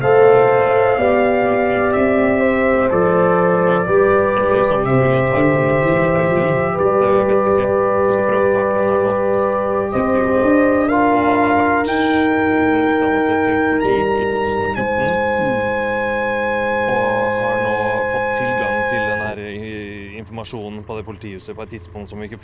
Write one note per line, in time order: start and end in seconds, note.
0.00 0.97 A3
0.00 0.99 A4
0.00 0.97 C5
0.00 1.92 F5
0.97 1.93 B3
0.97 2.89 G4
0.97 2.40 D5
1.92 2.91 C4
1.92 2.89 E5
2.40 3.85 C5
2.89 3.87 F3
2.89 3.86 A4
2.89 4.84 D5
3.86 4.84 G3
3.86 10.89 G4
3.86 4.83 B4
4.84 5.32 C3
4.84 6.73 C5
4.84 6.78 E5
5.34 5.82 D3
5.82 6.29 E3
6.29 6.77 F3
6.73 9.93 G3
6.73 9.88 B4
6.73 9.91 D5
9.91 10.42 C4
9.91 10.88 C5
9.91 10.88 D#5
10.42 11.86 D4
10.88 11.84 F4
10.88 14.75 A#4
10.88 11.85 F5
11.84 19.34 D#4
11.84 13.80 D#4
11.84 13.80 G5
13.80 14.76 G3
13.80 14.75 A#5
14.75 19.34 G#3
14.75 19.34 C5
14.75 19.34 G#5